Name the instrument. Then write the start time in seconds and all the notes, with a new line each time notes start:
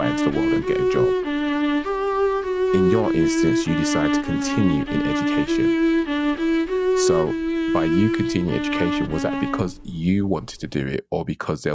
viola
0.00 D4
0.33 E4
0.62 F#4
1.23 D4
1.84 G4
2.42 F#4
3.04 E4
3.66 D4
4.23 C#4
4.87 D4
5.47 E4
6.06 D4
6.38 E4
6.67 F#4
7.26 E4
8.48 D4
9.09 C#4